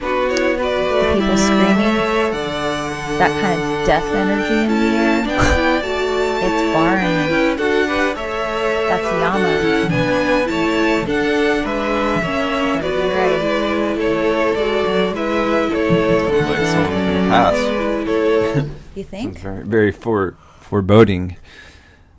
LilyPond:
<<
  \new Staff \with { instrumentName = "violin" } { \time 4/4 \tempo 4 = 103 b'8 cis''8 d''4 e''2 | fis''2.~ fis''8 g''8 | a''4 g''4 a''2 | g''4 fis''4 e''2 |
fis''4 gis''4 a''4 fis''4 | e''2 d''2 | cis''4 d''4 e''4 cis''4 | fis''4 d''2 cis''4 | }
  \new Staff \with { instrumentName = "violin" } { \time 4/4 fis'4 b'4 d''4 cis''4 | d''4 a'2.~ | a'4 d''2 cis''4 | b'4 a'8 b'8 cis''4. b'8 |
a'4 b'4 cis''4 a'4 | b'4 cis''4 b'2 | a'2 b'4 a'4~ | a'2 b'4 a'4 | }
  \new Staff \with { instrumentName = "viola" } { \time 4/4 d'8 e'8 fis'4 e'4 a'4~ | a'4 d'2. | e'4 d'8 e'8 fis'4 e'4 | d'8 e'8 fis'8 g'8 a'4. g'8 |
fis'8 e'8 d'4 e'4 d'4~ | d'4 cis'4 fis'4 e'4~ | e'4 fis'4 e'2 | a8 d'8 cis'4 b8 e'4. | }
  \new Staff \with { instrumentName = "cello" } { \time 4/4 b4. a8 g4 a4 | d2. d'4 | cis'4 b4 a2 | b8 cis'8 d'4 a2 |
d'8 cis'8 b4 a4 d'4 | gis4 ais4 b8 a8 gis4 | a4 gis8 fis8 gis4 a4 | d8 e8 fis4 gis4 a4 | }
>>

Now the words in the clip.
The people screaming? That kind of death energy in the air? it's Bharani. That's Yama. You better be ready. Sounds like someone's gonna pass. You think? Very, very fore, foreboding.